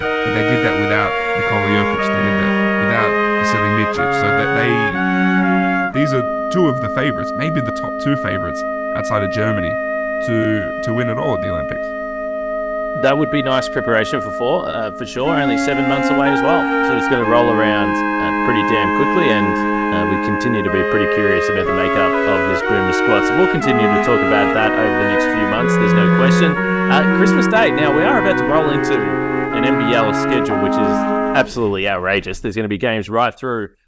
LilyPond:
<<
  \new Staff \with { instrumentName = "trumpet" } { \time 4/4 \tempo 4 = 61 fis''4 f''4 dis''2 | f''8 fis''16 gis''16 fis''8 f''8 dis''2~ | dis''1~ | dis''2.~ dis''8 f''8~ |
f''8 g''4 gis''2~ gis''8~ | gis''4 dis''4 e''4 fis''4 | e''4 dis''4 cis''2 | b'4 gis'2. | }
  \new Staff \with { instrumentName = "trumpet" } { \time 4/4 dis''4 cis''2 c''4 | cis''2 gis'2~ | gis'1~ | gis'1~ |
gis'8 ais'4 c''2~ c''8~ | c''2 cis''8 b'8 ais'4 | gis'4 fis'8 b'4. ais'4 | fis'2 e'4 dis'4 | }
  \new Staff \with { instrumentName = "clarinet" } { \time 4/4 ais'2. gis'4~ | gis'4 cis'4 c'2~ | c'1~ | c'2.~ c'8 cis'8~ |
cis'4. dis'2~ dis'8~ | dis'4 gis'2 fis'4 | b8 cis'8 dis'4 gis'4 fis'8 e'8 | dis'2 cis'4 c'4 | }
  \new Staff \with { instrumentName = "cello" } { \time 4/4 dis'4 ais8 gis8 g4 gis4 | cis4 fis4 gis2~ | gis1~ | gis2.~ gis8 cis'8 |
c'8 ais4 gis2~ gis8~ | gis2 cis'4 dis'4 | gis8 ais8 b4 f4 fis4 | b,4 c4 cis4 gis4 | }
>>